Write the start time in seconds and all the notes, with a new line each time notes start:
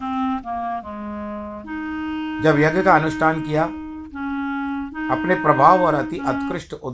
0.00 C4
0.43 A#3
0.82 G#3
1.64 D#4
4.11 C#4
4.91 D#4
6.14 C#4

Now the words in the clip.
जब यज्ञ का अनुष्ठान किया अपने प्रभाव और अति उत्कृष्ट